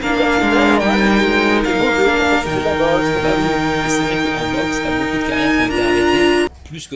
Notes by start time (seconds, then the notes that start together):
0.00 A#3 D4 A#4 F5
0.41 G#3
0.79 G3 D#4 G5
1.23 G#3
1.64 A#3 F5
2.04 D4
2.43 D#3 D#4 G5
4.88 D#4
5.29 G#5
5.69 D4 F4 A#5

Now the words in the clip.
mais quand tu perds ouais, t'es es mauvais. Pourquoi tu fais de la boxe? Pourquoi bah tu... et c'est vrai qu'en boxe t'as beaucoup de carrières qui ont été arrêtées plus que